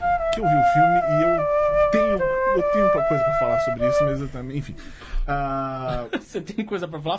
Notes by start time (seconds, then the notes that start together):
0.00 F5
0.18 E5
0.41 F5
1.01 E5
1.38 D5
2.18 C5
2.58 D5
2.97 E5
3.79 D5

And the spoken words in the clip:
Que eu vi o filme e eu tenho eu tenho uma coisa pra falar sobre isso, mas eu também, enfim. Ah, Você tem coisa pra falar?